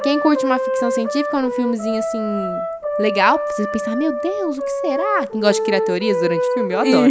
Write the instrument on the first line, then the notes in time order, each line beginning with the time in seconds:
horn
0.00 D5
0.35 C5
1.04 D5
1.41 B4
1.78 E5
2.82 D5
4.58 C#5
5.30 A4
5.99 B4
6.70 A4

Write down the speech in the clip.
quem curte uma ficção científica, um filmezinho assim, legal, pra você pensar, meu Deus, o que será? Quem gosta de criar teorias durante o filme, eu adoro.